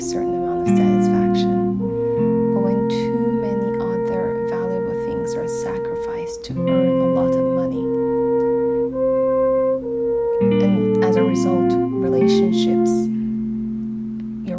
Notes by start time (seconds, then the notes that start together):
0.00 F4
1.80 A#4
6.55 C5
7.73 A#4
8.92 C5
9.82 A#4
10.73 A4
11.31 F4
11.91 G4
12.50 F4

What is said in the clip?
certain amount of satisfaction. But when too many other valuable things are sacrificed to earn a lot of money. And as a result relationships your